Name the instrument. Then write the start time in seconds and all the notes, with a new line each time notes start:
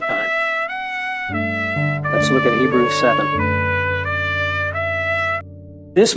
trumpet
0.00 E5
0.68 F#5
1.33 E5
2.03 D5
2.71 C#5
3.38 B4
4.04 D5
4.73 E5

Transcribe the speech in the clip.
time. Let's look at Hebrews 7. This